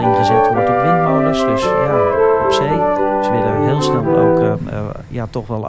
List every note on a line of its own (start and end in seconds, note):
0.00 0.27 G3
0.00 0.53 D4
0.00 0.25 B4
0.00 0.55 G5
0.25 0.54 A3
0.25 0.51 C#5
0.53 1.06 B3
0.53 1.60 G4
0.53 1.35 D5
0.53 1.06 F5
1.06 1.60 C4
1.06 1.59 E5
1.36 1.89 C5
1.61 1.86 F#3
1.61 1.88 A4
1.61 2.11 D5
1.86 2.13 G#3
1.86 2.67 E4
1.86 2.15 B4
2.11 2.40 A3
2.11 2.95 A4
2.11 2.64 C5
2.43 2.69 G3
2.67 2.96 F#3
2.67 3.74 D4
2.67 2.96 D5
2.96 3.50 G3
2.96 3.77 G4
2.96 3.49 B4
3.49 4.02 D3
3.49 4.01 A4
3.77 4.04 C4
3.77 3.99 F#4
3.99 4.55 E3
3.99 4.57 B3
3.99 4.53 E4
3.99 4.55 G4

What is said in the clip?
ingezet wordt op windmolens. Dus ja, op zee. Ze willen heel snel ook ja, toch wel